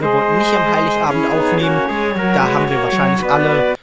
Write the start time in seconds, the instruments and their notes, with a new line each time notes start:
0.00 cello G#3, saxophone G#4, trumpet C5, clarinet D#5
1.07 cello C#4, saxophone E4, trumpet G#4, clarinet C#5
1.31 cello B3, saxophone D#4
1.58 cello A#3, saxophone C#4, trumpet F#4
1.88 cello G#3, trumpet G#4
2.15 cello F#3, saxophone F#4, trumpet A#4
2.40 cello G#3, trumpet B4
2.68 cello A#3, trumpet C#5
2.92 cello F#3
3.21 cello B3, trumpet B4, clarinet D5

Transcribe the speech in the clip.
Wir wollten nicht am Heiligabend aufnehmen. Da haben wir wahrscheinlich alle